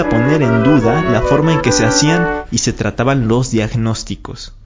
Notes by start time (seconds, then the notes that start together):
0.00 D4 E4 G#4 B4
0.22 F#4
0.38 C#4 G4 A#4 E5
0.59 B3 B4
0.80 A#3 F#4 C#5 F#5
0.98 F#3 E5
1.19 B3 B4 D5
1.42 E4 A4 C#5
1.62 D4 G4 B4
1.83 C#4
2.03 D4 F#4 A4